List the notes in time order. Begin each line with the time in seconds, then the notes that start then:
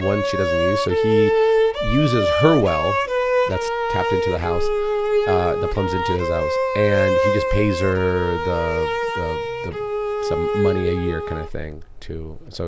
0.00 C#5
0.88 A4
1.74 D5
2.66 C#5
3.07 B4
3.50 A#4
4.42 G#4
5.75 A#4
6.18 C5
7.94 A#4
9.71 G#4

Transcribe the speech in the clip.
one she doesn't use, so he uses her well that's tapped into the house uh, that plumbs into his house, and he just pays her the the the some money a year kind of thing too. So